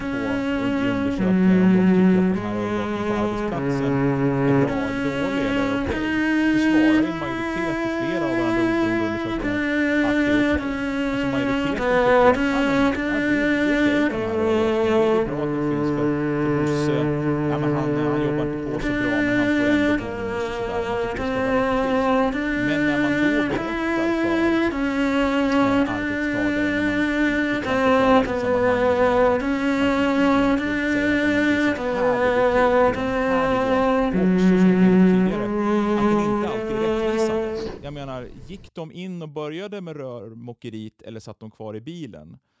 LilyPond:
\new Staff \with { instrumentName = "cello" } { \time 4/4 \tempo 4 = 51 cis'4 fis4 gis4 cis4 | cis'4 dis'4 e'2 | d'4 cis'4 b8 cis'8 d'4 | a4 d2. |
d'4 ais4 c'4 d'4 | e'4 cis'4 d'4. c'8 | b4 cis'4 d'4 b4 | c'4 fis4 gis4 a4 | }